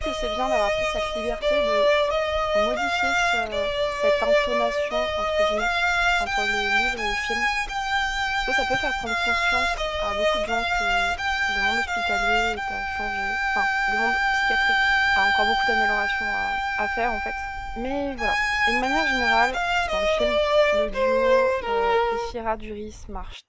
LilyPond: \new Staff \with { instrumentName = "violin" } { \time 4/4 \tempo 4 = 86 dis''2 d''4 dis''4 | f''4 d''2 dis''4 | f''4 g''4 gis''4 g''4~ | g''4 f''4 dis''4 f''4 |
g''4 f''4 g''2~ | g''1~ | g''2 gis''4 g''4 | f''8 dis''8 d''4 c''4 ais'4 | }